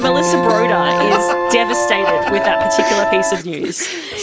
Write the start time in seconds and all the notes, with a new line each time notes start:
0.00 F3 F4 C5 A5
1.12 F4
1.70 D5
2.25 C#4 E4 E5